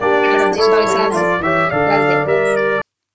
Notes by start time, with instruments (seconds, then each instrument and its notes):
0.00 tuba A#3, trombone D4, horn G4, trumpet D5
0.56 tuba A3, trombone E4, horn A4, trumpet C#5
0.85 tuba G3
1.11 tuba F3, trombone F4, trumpet D5
1.39 tuba E3, trombone G4, horn C#5, trumpet E5
1.68 tuba D3, trombone A4, horn D5, trumpet F5
2.25 tuba G3, trombone A#4, trumpet E5
2.56 trumpet D5